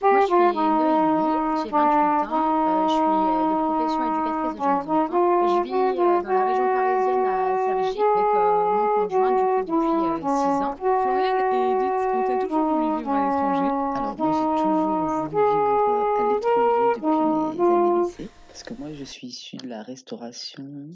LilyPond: \new Staff \with { instrumentName = "saxophone" } { \time 4/4 \tempo 4 = 106 g'8 f'8 dis'2 d'4 | dis'1 | cis'8 dis'8 f'4 fis'8 f'8 fis'4~ | fis'2 gis'2 |
fis'4 e'4 cis'4 fis'4~ | fis'2 dis'4 cis'4~ | cis'4 dis'2 gis'4~ | gis'4 ais'4 dis'4 f'4 | }